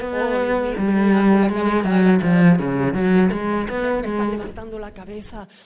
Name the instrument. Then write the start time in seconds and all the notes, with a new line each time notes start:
cello
0.00 B3
0.77 G3
1.49 G#3
1.84 F#3
2.22 F3
2.58 C#3
2.93 F#3
3.31 G#3
3.69 B3
4.04 G#3